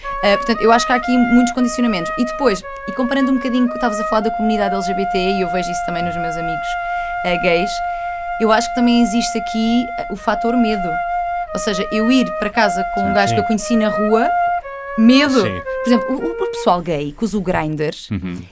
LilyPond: \new Staff \with { instrumentName = "flute" } { \time 4/4 \tempo 4 = 115 cis''4 dis''4 f''4 dis''4~ | dis''4 cis''2 dis''4 | f''1~ | f''1~ |
f''2.~ f''8 dis''16 f''16~ | f''2 dis''2 | f''2 dis''4 f''4 | cis''2 c''4 ais'4 | }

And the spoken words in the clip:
Ah, portanto, eu acho que há aqui muitos condicionamentos. E depois, e comparando um bocadinho que estavas a falar da comunidade LGBT, e eu vejo isso também nos meus amigos ah, gays, eu acho que também existe aqui ah, o fator medo. Ou seja, eu ir para casa com um gajo sim. que eu conheci na rua, medo. Sim. Por exemplo, o, o pessoal gay que usa o Grindr, Uhum.